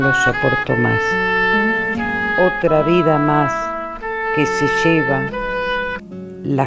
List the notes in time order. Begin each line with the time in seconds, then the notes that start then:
0.00 F#4
0.32 G#4
0.68 A4
1.97 G#4
2.65 E4
4.01 A4
5.32 B4